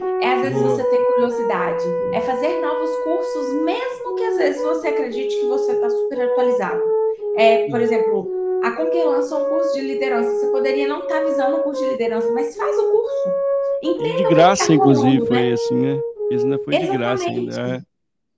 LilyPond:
\new Staff \with { instrumentName = "horn" } { \time 4/4 \tempo 4 = 115 fis'4 gis'8 b'4 ais'8 b'4~ | b'2.~ b'8. fis'16~ | fis'8. b'8 a'8 gis'2 b'16~ | b'8. a'4 gis'4 a'4 fis'16~ |
fis'8. b'4 cis''4 gis'4~ gis'16~ | gis'4 cis''4. c''8 ais'4 | gis'4 cis''4. c''16 ais'16 c''4 | gis'4 ais'2 gis'4 | }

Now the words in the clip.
É às vezes Boa. você ter curiosidade, é fazer novos cursos, mesmo que às vezes você acredite que você está super atualizado. É, por exemplo, a Conquer lançou um curso de liderança. Você poderia não estar tá visando um curso de liderança, mas faz o curso. Entenda de graça, tá rolando, inclusive, né? foi assim, né? Isso ainda foi Exatamente. de graça ainda.